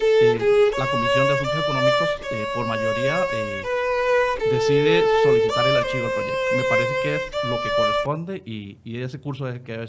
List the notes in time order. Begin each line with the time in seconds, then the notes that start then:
0.00 A4
0.39 G#4
0.72 C#5
1.44 D5
2.22 C#5
3.63 B4
4.39 A4
5.49 D5
5.82 C5
7.32 D5